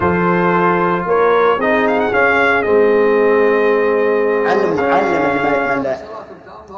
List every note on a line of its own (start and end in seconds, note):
0.00 1.05 F3
0.00 1.59 F4
0.00 1.05 A4
0.00 1.06 C5
1.05 1.57 A#3
1.05 1.58 A#4
1.05 1.60 C#5
1.57 2.10 C4
1.57 2.12 D#4
1.57 5.83 G#4
1.57 1.87 D#5
1.87 2.00 F5
2.00 2.13 F#5
2.12 2.65 C#4
2.12 2.62 F5
2.62 4.77 G#3
2.62 4.77 C4
2.62 4.74 D#5
4.76 5.83 C#4
4.76 5.82 F5